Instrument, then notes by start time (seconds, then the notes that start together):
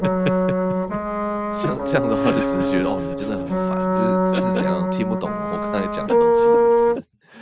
bassoon
0.00 F#3
0.89 G#3
1.77 C#3
3.48 F#3
5.23 G#3
6.09 A#3